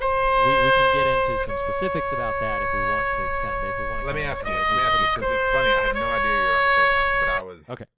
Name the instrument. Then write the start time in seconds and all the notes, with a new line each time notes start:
oboe
0.00 C5
1.47 C#5
4.44 D#5
5.21 C5
5.94 C#5